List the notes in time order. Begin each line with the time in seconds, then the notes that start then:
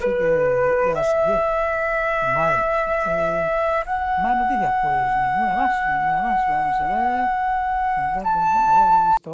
0.00 B4
0.94 E5
3.85 F#5
8.23 A5